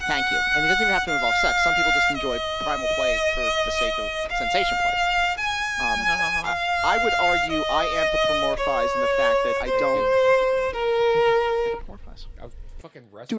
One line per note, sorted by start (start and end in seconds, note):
0.00 1.07 F#5
1.07 2.14 F5
2.14 4.29 D#5
4.30 5.37 F5
5.37 6.44 G#5
6.44 7.49 F5
7.49 8.56 D#5
8.57 9.64 C#5
9.65 10.72 C5
10.72 11.80 A#4